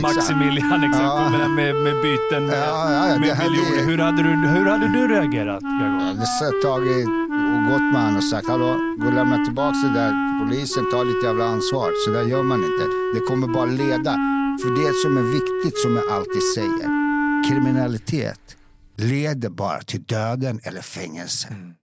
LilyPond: \new Staff \with { instrumentName = "clarinet" } { \time 4/4 \tempo 4 = 107 e'8 cis'8 d'4 e'4 a'4~ | a'4 d'4 e'4 d'4~ | d'2 cis'4 b8 g'8 | fis'8 e'8 d'2 e'4 |
d'4 cis'2 fis'4~ | fis'4 gis'4 fis'2 | e'8 dis'8 cis'4 fis'2 | gis'4 fis'8 e'8 d'2 | }